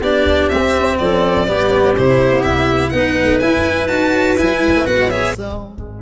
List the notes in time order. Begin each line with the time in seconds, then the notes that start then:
0.00 B3 D4 G4 D5
0.48 C4 E5
0.98 F3 A4 D5
1.47 G3 B3 G4
1.97 C3 E4 C5
2.42 E5
2.89 B3 D#4 B4 F#5
3.39 E4 G#5
3.87 D#4 F#4 A5
4.36 E4 G#5
4.85 B3 F#4 F#5
5.09 G#4 C#5 E5